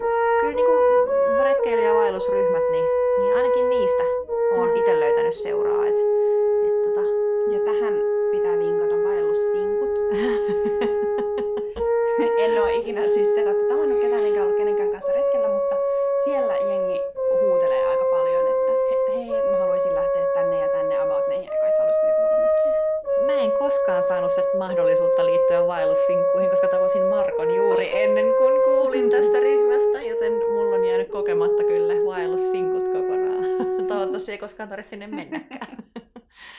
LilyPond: \new Staff \with { instrumentName = "horn" } { \time 4/4 \tempo 4 = 56 ais'8 b'8 cis''8 ais'8 b'2 | ais'4 gis'2.~ | gis'2. ais'4 | gis'2 cis''2 |
c''2 cis''2 | dis''4. cis''4. c''4 | cis''4. ais'8 c''4 gis'4 | ais'4 gis'4 fis'2 | }